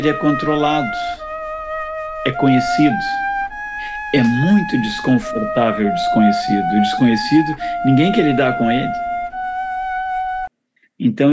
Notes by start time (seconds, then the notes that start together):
0.00 D#5
0.58 F5
1.17 D#5
2.33 F5
2.89 G5
3.49 G#5
5.21 D#5
5.83 F5
6.41 F#5
6.97 G#5
7.58 F5
9.30 F#5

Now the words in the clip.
ele é controlado, é conhecido. É muito desconfortável o desconhecido. O desconhecido, ninguém quer lidar com ele. Então